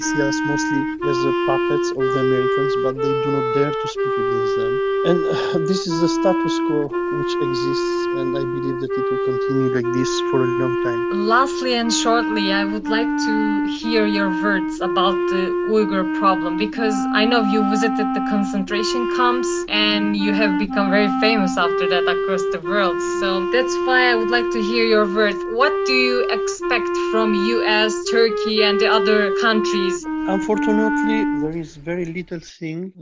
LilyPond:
\new Staff \with { instrumentName = "clarinet" } { \time 4/4 \tempo 4 = 61 dis'4 f'4 g'4 a'4 | g'2 e'4 f'4~ | f'4 g'4 f'2 | dis'4 d'4 dis'4 f'4 |
dis'4 c'2 f'4 | dis'8 d'8 c'4 g'4 f'4~ | f'2 g'4 f'4~ | f'8 g'16 gis'16 g'4 f'8 dis'8 d'4 | }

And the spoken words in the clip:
see us mostly as a puppets of the Americans, but they do not dare to speak against them. And this is the status quo which exists, and I believe that it will continue like this for a long time. Lastly and shortly, I would like to hear your words about the Uyghur problem because I know you visited the concentration camps and you have become very famous after that across the world. So that's why I would like to hear your words. What do you expect from US, Turkey, and the other countries Unfortunately, there is very little thing